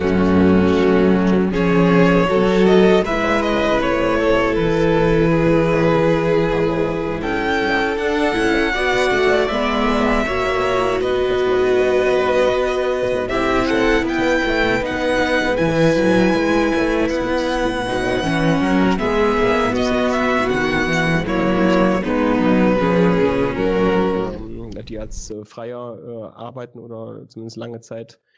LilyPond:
<<
  \new Staff \with { instrumentName = "violin" } { \time 4/4 \tempo 4 = 79 fis'2 cis''4. dis''8 | e''8 dis''8 cis''4 b'2~ | b'4. g''4 fis''4.~ | fis''8 e''2 dis''4.~ |
dis''4. e''8 fis''8 g''4 fis''8~ | fis''8 gis''2 fis''4.~ | fis''4 e''4 dis''8 e''8 fis''4 | cis''4 b'2 ais'4 | }
  \new Staff \with { instrumentName = "violin" } { \time 4/4 cis'2 gis'4 a'4 | b'4. a'4. gis'4~ | gis'4. a'2 d''8~ | d''4. cis''4 b'4.~ |
b'4. g'8 a'8 b'4.~ | b'1~ | b'8 ais'8 gis'4 fis'2 | e'4 dis'4 gis'4 fis'4 | }
  \new Staff \with { instrumentName = "viola" } { \time 4/4 a2 cis'4 fis'4 | e'1~ | e'2~ e'8 d'8 e'8 fis'8~ | fis'8 b4 fis'2~ fis'8~ |
fis'4. e'2 dis'8~ | dis'8 e'2. dis'8 | cis'4 b2. | ais4 b4 cis'2 | }
  \new Staff \with { instrumentName = "cello" } { \time 4/4 fis,4 fis4 f4 fis4 | gis4 a4 e2~ | e4. cis'4 d'8 cis'8 b8 | a8 gis4 ais4 b4.~ |
b4. c'4 b8 a8 b8~ | b8 e8 fis8 gis8 a8 b4 b,8 | e8 fis8 gis8 ais8 b4 dis8 e8 | fis4 gis8 fis8 f8 cis8 fis4 | }
>>